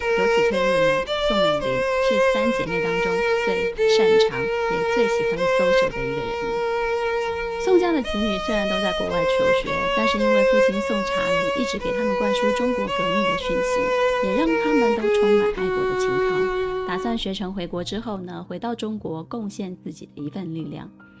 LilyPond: \new Staff \with { instrumentName = "violin" } { \time 4/4 \tempo 4 = 112 ais'4 c''4 d''4 c''4~ | c''4 ais'2 a'4 | ais'2 c''4 ais'4~ | ais'2. dis''4~ |
dis''4 c''4 cis''4 c''4 | cis''2 b'2 | cis''4 b'2 ais'4 | gis'4 fis'2. | }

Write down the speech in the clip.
由此推论呢，宋美龄是三姐妹当中最擅长也最喜欢 social 的一个人了。宋家的子女虽然都在国外求学，但是因为父亲宋查理一直给他们灌输中国革命的讯息，也让他们都充满爱国的情操，打算学成回国之后呢，回到中国贡献自己的一份力量。